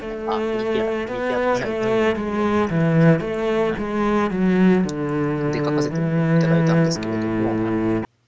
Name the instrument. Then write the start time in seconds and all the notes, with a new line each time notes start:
cello
0.00 A3
1.07 B3
1.63 A3
2.15 G#3
2.69 E3
3.20 A3
3.77 G#3
4.30 F#3
4.84 D3
5.90 E3
6.94 A2